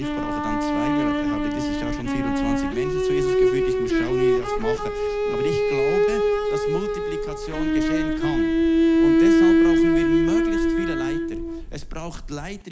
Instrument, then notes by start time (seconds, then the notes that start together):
viola
0.00 D4
2.04 C#4
2.71 F#4
3.90 E4
4.06 F#4
4.43 G#4
4.62 A4
4.77 G#4
7.52 D#4
8.20 E4